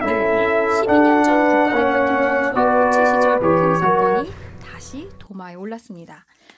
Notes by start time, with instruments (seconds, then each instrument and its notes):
0.00 tuba C#4, trombone E4, horn A4, trumpet E5
0.86 trombone D4, tuba D4, trumpet F#5
1.27 horn B4
1.71 tuba A#3, trombone C#4, horn C#5
2.54 tuba B3, trombone F#4, horn B4, trumpet D5
3.40 tuba E3, trombone G4, trumpet C#5
3.81 tuba F#3, trombone F#4, horn A#4